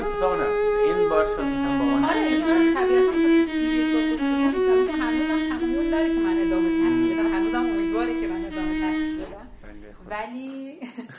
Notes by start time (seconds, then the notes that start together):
0.00 G#4
1.39 C#4
2.08 D#4
2.43 E4
2.76 F#4
3.13 E4
3.47 D#4
4.18 C#4
4.52 F#4
4.88 D#4
5.59 E4
8.50 D#4